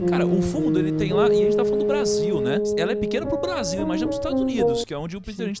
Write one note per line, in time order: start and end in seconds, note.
0.00 0.54 F3
0.54 1.07 D#3
1.09 3.23 G#3
3.23 3.77 C#4
3.77 4.04 D#4
4.04 4.29 C#4
4.29 4.56 C4
4.58 4.84 A#3